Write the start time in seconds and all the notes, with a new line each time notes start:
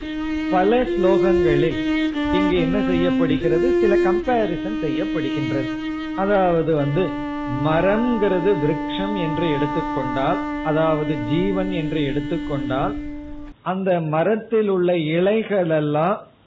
0.01 D#4
0.85 F4
1.70 D#4
2.13 D4
2.54 C4
3.40 F4
4.23 D#4
6.78 D4